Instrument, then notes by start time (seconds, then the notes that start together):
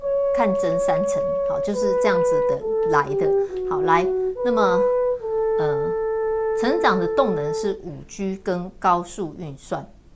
horn
0.00 C#5
1.72 B4
2.60 A4
3.04 G4
3.49 F#4
4.35 B4
5.20 A4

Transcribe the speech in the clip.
看增三成，好，就是这样子的来的。好，来，那么呃，成长的动能是五 G 跟高速运算。